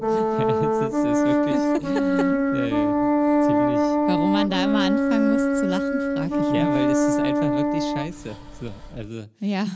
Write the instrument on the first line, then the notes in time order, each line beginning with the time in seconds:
bassoon
0.00 A3
0.90 D4
1.82 C#4
2.69 D4
4.48 C#4
6.29 D4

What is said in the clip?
Ja, es ist, es ist wirklich äh, ziemlich. Warum man da immer anfangen muss zu lachen, frage ich Ja, mich. weil es ist einfach wirklich scheiße. So, also Ja.